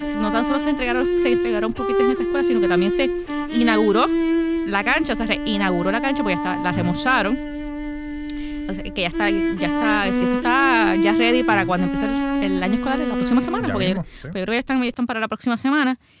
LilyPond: \new Staff \with { instrumentName = "viola" } { \time 4/4 \tempo 4 = 138 d'2 f'2 | g'4 f'2~ f'8 d'8 | dis'4 e'2 d'4~ | d'1~ |
d'1~ | d'4 e'4 d'4 b4 | e'2. cis'4~ | cis'4 b2. | }